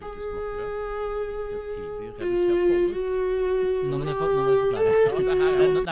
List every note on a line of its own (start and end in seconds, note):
0.01 2.20 G#4
2.20 2.92 F4
2.92 4.02 F#4
4.04 4.76 G4
4.76 5.12 A4
5.12 5.85 F#4